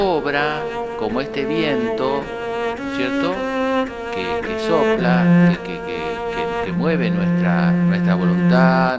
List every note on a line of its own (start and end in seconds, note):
0.00 1.09 A#3
1.11 2.22 A3
2.23 2.77 A#3
2.77 3.33 C#4
3.33 3.87 C4
3.87 4.42 A#3
4.45 4.98 A3
4.98 5.54 F3
5.56 6.67 A#3
6.67 8.89 F3